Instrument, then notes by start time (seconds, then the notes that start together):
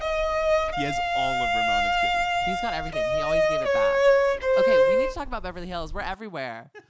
violin
0.00 D#5
0.72 F5
2.92 D#5
3.64 C#5
4.41 C5